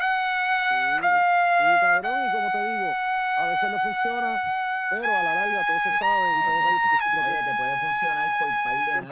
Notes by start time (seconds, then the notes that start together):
0.00 F#5
1.02 F5
2.03 F#5
5.02 G#5
6.02 A#5
7.00 G#5